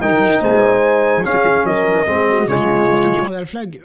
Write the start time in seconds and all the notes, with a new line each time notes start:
0.00 D#4 A#4 G5
0.41 G#3 C5 G#5
1.23 C#4 G#4 F5
1.63 F#3 A#4 D#5
2.05 G#3 C4 G#4
2.29 F#4
2.46 C#3 G#3 F4 C#5